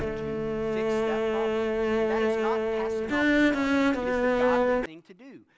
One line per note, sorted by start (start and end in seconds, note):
0.00 3.09 A3
3.09 3.53 D4
3.53 3.94 C#4
3.94 4.82 B3